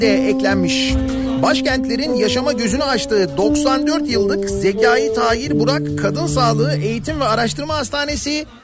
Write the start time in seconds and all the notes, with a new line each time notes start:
0.00 C4
2.05 B3
2.75 C#4
3.40 D4
4.12 G3
4.75 A3
5.45 D3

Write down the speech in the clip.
de eklenmiş. Başkentlerin yaşama gözünü açtığı 94 yıllık Zekai Tahir Burak Kadın Sağlığı Eğitim ve Araştırma Hastanesi